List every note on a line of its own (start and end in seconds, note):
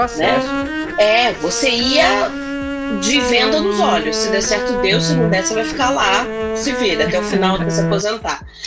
0.03 0.23 A#3
0.23 0.45 C4
0.45 0.66 C#4
0.66 0.88 D#4
0.90 1.34 F4
1.35 1.79 A#3
1.80 2.25 C4
2.26 3.14 C#4
3.14 3.35 B3
3.35 3.56 A3
3.56 3.99 G#3
3.99 4.43 A3
4.46 4.89 B3
4.89 5.34 E3
5.35 5.53 E4
5.53 5.75 D#4
5.76 5.98 C#4
6.02 6.22 B3
6.22 6.66 A3
6.67 6.89 B3
6.90 7.12 A3
7.12 7.32 G#3
7.32 7.54 F#3
7.56 8.01 E3